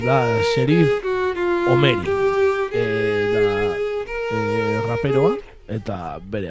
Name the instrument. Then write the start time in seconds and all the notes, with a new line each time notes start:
violin
0.00 A#4
0.69 G#4
1.03 F#4
1.35 F4
2.05 G4
2.71 G#4
4.06 A#4
5.05 G#4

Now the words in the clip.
da Sheriff Omeri. E, da e, raperoa eta bere